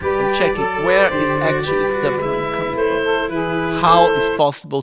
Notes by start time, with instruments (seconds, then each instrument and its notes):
0.01 tuba G3, cello G4, saxophone B4, oboe D5
0.54 tuba F#3, cello A4, saxophone A4
0.85 saxophone B4
1.08 tuba D3, cello G4, saxophone C5
1.38 cello F#4
1.63 tuba G3, cello G4, saxophone B4
1.91 cello F#4
2.17 tuba G#3, cello E4, oboe E5
2.75 tuba A3, oboe C5
3.03 saxophone A4
3.28 tuba E3, saxophone G#4, oboe B4
3.85 tuba A3, saxophone A4, oboe C5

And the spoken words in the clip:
and checking where is actually suffering coming from. How is possible